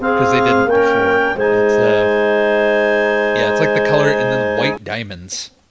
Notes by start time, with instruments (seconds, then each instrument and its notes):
0.00 tuba C4, trombone C4, clarinet G#4 F5
0.64 tuba A#3, trombone C#4, clarinet A#4 G5
1.35 tuba G#3, trombone D#4, clarinet C5 G#5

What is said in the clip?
cuz they didn't before. It's uh Yeah, it's like the color and then white diamonds.